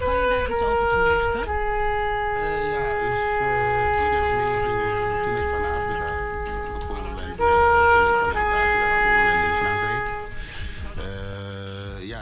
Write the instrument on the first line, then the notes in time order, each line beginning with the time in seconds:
oboe
0.00 B4
0.49 A#4
1.46 G#4
7.39 A#4
8.34 G#4